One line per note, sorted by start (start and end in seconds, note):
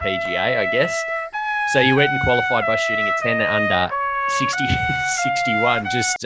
0.00 1.29 E5
1.32 1.96 G#5
1.96 2.61 F#5
2.61 3.21 E5
3.21 3.85 D#5
3.90 4.52 C#5
4.52 5.17 F#5
5.17 5.81 F5
5.84 6.16 F#5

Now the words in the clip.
PGA, I guess. So you went and qualified by shooting a 10 under 60, 61, just